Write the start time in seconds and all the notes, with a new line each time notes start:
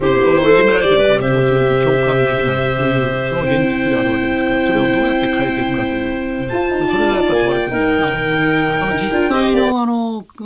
0.00 C4 E4 G4 C5
0.22 B3
0.42 A3 A4
0.62 C5
0.79 G3 G4 D5
0.98 B4
1.20 C3 C5 E5
3.41 C4 E4 G5
6.48 F4 A5
6.70 D#4
6.88 D4 D5
7.11 D#4
7.29 A#3 G#5
7.50 G5
7.70 D#4 A#4
8.10 D#3
8.90 D#4
9.12 D4 F4
9.30 C4 G4 D#5
9.53 A#3 D5